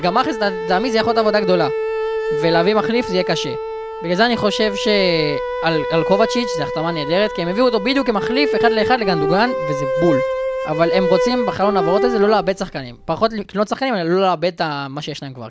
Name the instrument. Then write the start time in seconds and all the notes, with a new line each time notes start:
violin
0.00 A4
4.30 B4
8.14 A4
9.00 G4
9.45 C5
10.70 B4
11.59 G4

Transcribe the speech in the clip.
גם מאחז, לטעמי זה יכול להיות עבודה גדולה. ולהביא מחליף זה יהיה קשה. בגלל זה אני חושב שעל על קובצ'יץ' זו החתמה נהדרת, כי הם הביאו אותו בדיוק כמחליף אחד לאחד לגנדוגן, וזה בול. אבל הם רוצים בחלון העברות הזה לא לאבד שחקנים. פחות לקנות שחקנים, אלא לא לאבד את מה שיש להם כבר.